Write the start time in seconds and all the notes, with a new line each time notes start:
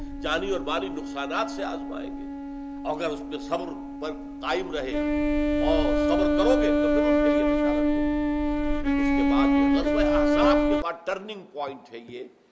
0.00 C#4
4.91 D4
8.83 C#4
9.84 D4